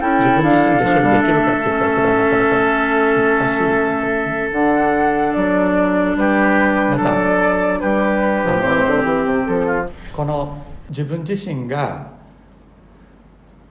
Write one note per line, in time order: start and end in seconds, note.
0.00 0.42 C#4
0.00 0.81 E4
0.00 6.17 A4
0.00 0.41 G5
0.42 0.82 D4
0.42 1.21 F5
0.81 1.02 F3
0.81 1.64 D4
1.02 1.23 G3
1.21 4.52 A3
1.21 4.50 E5
1.64 4.52 C#4
4.52 5.34 D3
4.52 8.60 D4
4.52 5.33 F#5
5.33 6.15 F#3
5.33 6.15 D5
6.15 6.98 G3
6.15 6.96 G4
6.15 6.99 B4
6.96 7.81 F#3
6.96 7.78 A4
7.02 7.80 D5
7.80 8.43 G3
7.80 9.66 G4
7.80 8.61 B4
8.43 8.64 F3
8.60 8.84 E3
8.60 9.83 C4
8.60 9.02 C5
8.86 9.04 D3
9.02 9.24 E3
9.02 9.43 G4
9.24 9.45 C3
9.46 9.89 F3
9.46 9.87 A4
9.66 9.86 F4